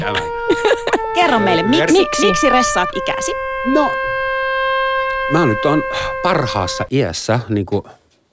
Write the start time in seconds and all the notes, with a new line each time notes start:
0.00 A#4
0.95 A4
1.97 D5
2.93 C5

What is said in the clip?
tämän? Kerro meille, miksi, Ver- miksi? miksi ressaat ikäsi? No, mä nyt on parhaassa iässä, niin kuin